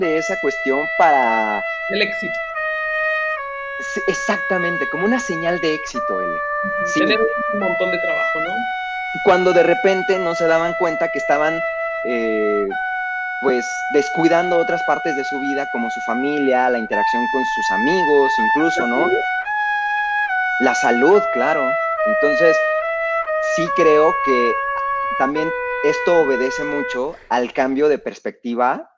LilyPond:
\new Staff \with { instrumentName = "trumpet" } { \time 4/4 \tempo 4 = 71 e''2. dis''4 | cis''2. d''4~ | d''4 e''4 fis''2 | e''2. fis''4~ |
fis''1 | a''2 fis''4 gis''4 | fis''4 e''4 dis''4 e''8 dis''8 | cis''2 b'2 | }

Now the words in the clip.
de esa cuestión para... El éxito. Exactamente, como una señal de éxito, L. Tener un montón de trabajo, ¿no? Cuando de repente no se daban cuenta que estaban, eh, pues, descuidando otras partes de su vida, como su familia, la interacción con sus amigos, incluso, ¿no? La salud, claro. Entonces, sí creo que también esto obedece mucho al cambio de perspectiva